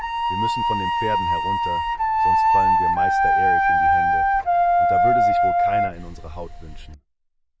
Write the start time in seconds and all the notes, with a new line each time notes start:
0.00 A#5
1.97 A5
2.95 G5
4.45 F5